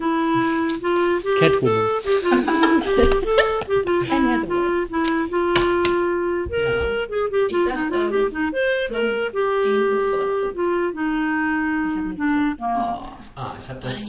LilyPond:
\new Staff \with { instrumentName = "clarinet" } { \time 4/4 \tempo 4 = 148 e'2 f'4 g'4 | a'4 g'8 f'8 e'4 g'4 | a'4 g'8 f'8 e'4 f'4 | e'4 f'2. |
ais'4. gis'8 g'8 f'8 dis'8 f'8 | g'8 dis'8 c''4 ais'4 g'4~ | g'2 f'4 dis'4~ | dis'2 d'4 ais4 | }